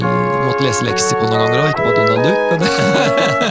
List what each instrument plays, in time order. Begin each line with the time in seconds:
0.00 tuba C#4, trombone F4, horn G#4, trumpet C#5
0.86 tuba F#3, trombone F#4, horn A4
1.32 trumpet D#5
1.74 tuba G#3, trombone E4, horn B4, trumpet E5
2.15 trombone D#4, trumpet G#5
2.57 tuba A#3, trombone C#4, horn C#5, trumpet F#5
3.04 trumpet E5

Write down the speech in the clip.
måtte lese leksikon noen ganger, og ikke bare Donald Duck. og det,